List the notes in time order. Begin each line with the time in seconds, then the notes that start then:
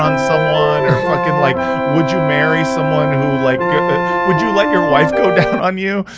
0.00 C4 E4 C5 G5
0.29 A#3
0.54 A3 A5
0.78 G3
1.03 F3 F4
1.54 C4 E4 G5
3.58 F3 F4 A5
4.08 F4
4.35 E4
4.61 D4 D5
4.88 C4
5.11 A#3 G4 G5